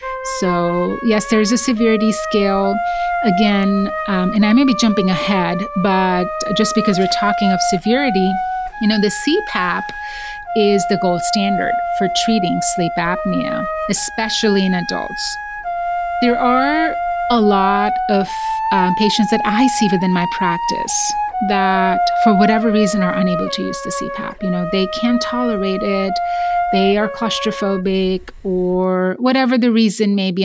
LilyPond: \new Staff \with { instrumentName = "flute" } { \time 4/4 \tempo 4 = 69 c''4 cis''4 dis''4 f''4 | dis''4 d''2 dis''4 | f''4 fis''4 gis''2 | f''2. dis''4 |
gis''2 f''2 | fis''4 a''4 gis''4 ais''4 | gis''8 fis''8 f''4 dis''4 cis''4 | dis''2 f''4 cis''4 | }